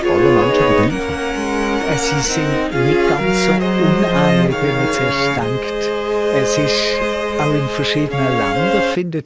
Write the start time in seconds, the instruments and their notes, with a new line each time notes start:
0.00 cello B3, viola F4, violin G#4 C#5
0.47 viola D#4
0.88 cello A#3, viola C#4, violin A#4 F#5
1.35 cello G#3
1.82 cello A#3
2.27 cello C4, viola D#4
2.71 cello C#4, viola F4, violin G#4 F5
3.16 cello F#3, viola F#4, violin A#4
3.59 viola G#4, violin C5 D#5
4.05 cello F3
4.49 cello D#3, violin C#5 F5
4.97 cello C#3
5.39 cello G#3, violin C5 D#5
8.08 cello C#4, violin C#5 F5
8.53 violin C5